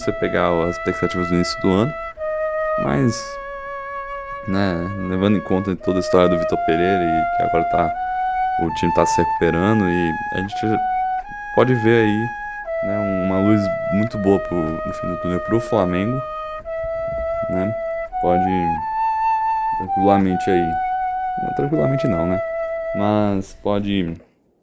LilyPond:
\new Staff \with { instrumentName = "flute" } { \time 4/4 \tempo 4 = 83 e''2. dis''4 | cis''1 | dis''4 f''2 fis''4 | a''4 gis''4. fis''4 gis''8~ |
gis''4. e''2 dis''8~ | dis''2. e''4~ | e''4 fis''8 gis''8 a''4. g''8 | fis''2 e''2 | }